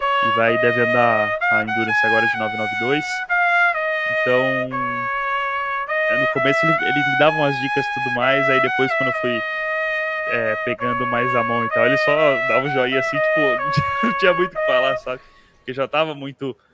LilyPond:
\new Staff \with { instrumentName = "trumpet" } { \time 4/4 \tempo 4 = 128 cis''4 dis''2 f''8 fis''8 | gis''4 fis''2 f''4 | dis''2 cis''2~ | cis''8 dis''4 e''4 fis''4 gis''8~ |
gis''4. e''4 fis''8 e''8 dis''8~ | dis''2. cis''4~ | cis''4 dis''4 e''4 fis''8 e''8 | dis''4 cis''2 dis''4 | }